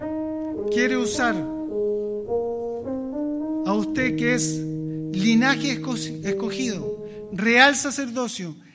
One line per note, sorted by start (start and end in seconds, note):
0.00 0.56 D#4
0.57 1.13 G#3
1.14 1.68 D#4
1.68 2.25 G#3
2.27 2.84 A#3
2.84 3.12 C4
3.12 3.40 D4
3.40 3.96 D#4
3.97 6.22 D#3
6.22 6.79 G3
6.80 7.36 G#3